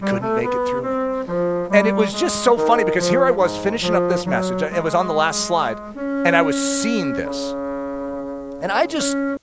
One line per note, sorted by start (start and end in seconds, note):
0.01 0.20 G3
0.20 0.42 A3
0.43 0.82 B3
0.82 1.25 C4
1.27 1.69 F3
1.69 2.11 G3
2.11 2.54 G#3
2.55 2.97 D#3
2.97 3.38 F3
3.38 3.80 G#2
3.81 4.24 F3
4.25 4.68 F#3
4.70 5.94 G#3
5.94 7.22 C#4
7.23 8.93 C#3
8.96 9.37 C#4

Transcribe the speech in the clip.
couldn't make it through it. And it was just so funny because here I was finishing up this message. It was on the last slide, and I was seeing this. And I just,